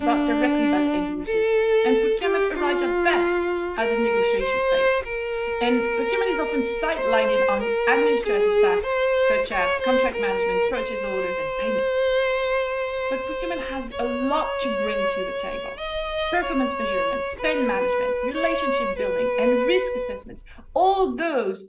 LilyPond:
\new Staff \with { instrumentName = "violin" } { \time 4/4 \tempo 4 = 95 d'2 a'4. g'8 | f'2 ais'4 c''4 | ais'2. c''4 | ais'4 gis'4 c''4 cis''8 c''8 |
ais'4 c''2.~ | c''2 cis''2~ | cis''4 dis''4 cis''4. b'8~ | b'4 cis''4 b'2 | }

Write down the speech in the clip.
bought directly by the end users, and procurement arrives at best at the negotiation phase. And procurement is often sidelined on administrative tasks such as contract management, purchase orders, and payments. But procurement has a lot to bring to the table. Performance measurement, spend management, relationship building, and risk assessments. All those